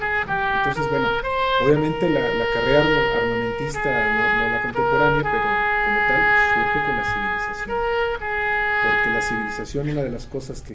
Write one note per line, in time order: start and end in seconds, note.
0.00 0.25 G#4
0.27 0.75 G4
0.75 1.23 A#4
1.23 1.72 C5
1.75 3.73 A#4
3.73 4.73 G#4
4.74 5.23 A#4
5.23 7.68 G#4
7.68 8.18 A#4
8.20 9.69 G#4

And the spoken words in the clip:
Entonces, bueno, obviamente la, carrera armamentista, no, no, la contemporánea, pero como tal, surge con la civilización. Porque la civilización, una de las cosas que